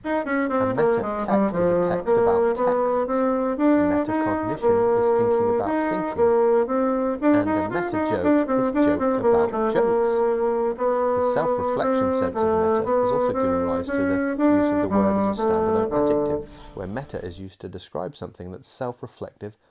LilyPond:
\new Staff \with { instrumentName = "bassoon" } { \time 4/4 \tempo 4 = 117 dis'8 cis'8 c'8 ais8 gis8 g8 f4 | ais4 b4 c'4 d'4 | dis'4 ais2 dis'4 | ais4 c'4 d'8 dis'8 f'8 dis'8 |
d'8 c'8 d'8 c'8 ais8 a8 ais4~ | ais4 b2 c'4 | a4 b4 c'4 cis'4 | d'4 g4 a4 d4 | }